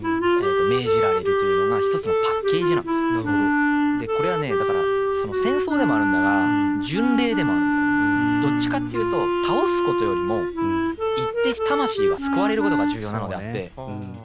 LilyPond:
\new Staff \with { instrumentName = "clarinet" } { \time 4/4 \tempo 4 = 148 e'8 f'8 g'4 a'4 g'4~ | g'4 a'4 g'8 f'8 e'4 | d'2 a'4 g'4~ | g'4 fis'4 d'2~ |
d'4 cis'4 d'2~ | d'2 f'2~ | f'2 e'4 a'4 | ais'8 a'4 g'8 cis'4 d'4 | }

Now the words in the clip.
えー、と命じられるというのが一つのパッケージなんですよ。なるほど。でこれはねだからその戦争でもあるんだが、うん。巡礼でもあるんだよね。うん。どっちかっていうと倒すことよりもうん。行って魂が救われることが重要なのであって、